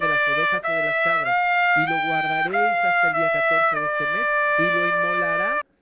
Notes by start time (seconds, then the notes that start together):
0.00 D5
0.63 E5
1.24 F5
1.86 G5
2.52 F5
3.13 E5
3.74 D5